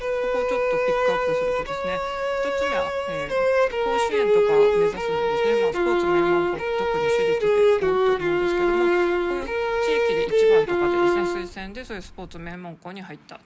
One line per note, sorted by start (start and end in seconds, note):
0.00 1.64 B4
1.66 3.28 C#5
3.28 3.69 C5
3.71 4.11 A#4
4.11 4.93 G#4
4.96 5.73 A#4
5.73 6.56 F4
6.58 7.40 A#4
7.40 7.81 G#4
7.82 8.19 F#4
8.19 9.43 F4
9.46 10.29 A#4
10.30 10.67 A4
10.67 11.49 F4